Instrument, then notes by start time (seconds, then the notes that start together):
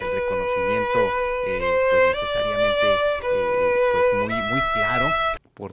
violin
0.00 B4
1.60 C5
2.13 D5
3.21 B4
4.29 E5